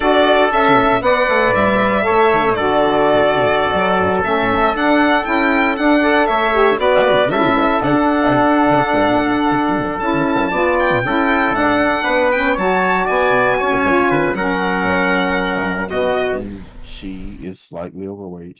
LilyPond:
<<
  \new Staff \with { instrumentName = "violin" } { \time 4/4 \tempo 4 = 117 d''4 e''4 fis''4 e''4~ | e''4 d''2.~ | d''16 e''4 fis''4 g''4 fis''8.~ | fis''16 e''4 d''4 e''4 fis''8.~ |
fis''2.~ fis''8 a''8~ | a''4 g''4. fis''4. | g''8 a''4 gis''2~ gis''8 | fis''2. dis''4 | }
  \new Staff \with { instrumentName = "trumpet" } { \time 4/4 a'2 d''2 | cis''4 a'2.~ | a'2.~ a'8. d''16~ | d''16 cis''4 b'4 a'4.~ a'16~ |
a'1~ | a'8 d''4 a'2 b'8~ | b'8 cis''4 d''4 cis''4 b'8 | ais'2. fis'4 | }
  \new Staff \with { instrumentName = "saxophone" } { \time 4/4 fis'4 a'4 b'2 | a'4 fis'2.~ | fis'16 cis'4 d'4 e'4 d'8 a'16~ | a'8. g'8 fis'4 e'4 d'8.~ |
d'2.~ d'8 e'8~ | e'8 f'4 e'4 d'4. | cis'8 fis'2~ fis'8 f'4 | cis'2. b4 | }
  \new Staff \with { instrumentName = "bassoon" } { \time 4/4 d'4 cis'4 b8 a8 g4 | a4 d2~ d16 fis8.~ | fis16 a4 d'4 cis'4 d'8.~ | d'16 a4 b4 cis'4 d'8.~ |
d'2.~ d'8 cis'8~ | cis'8 b4 cis'4 d'4 b8~ | b8 fis4 b4 cis'4. | fis2. b,4 | }
>>